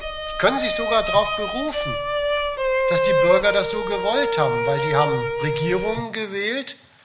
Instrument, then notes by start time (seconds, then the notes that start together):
violin
0.00 D#5
1.72 D5
2.57 C5
3.41 A#4